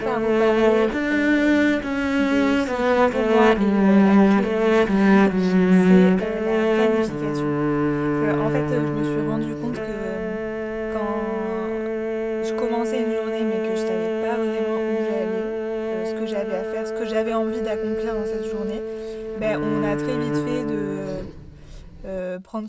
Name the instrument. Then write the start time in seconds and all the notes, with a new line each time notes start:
cello
0.00 A3
0.93 D4
1.82 C#4
2.67 B3
3.12 A3
3.56 G3
4.43 A3
4.88 G3
5.30 F#3
6.19 A3
7.08 D3
9.75 A3
19.41 D3